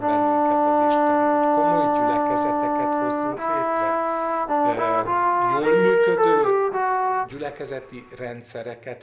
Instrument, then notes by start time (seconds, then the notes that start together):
trombone
0.00 D4
3.37 E4
4.48 D4
4.77 E4
5.05 F4
5.62 A#4
6.17 A4
6.44 G4
6.72 F#4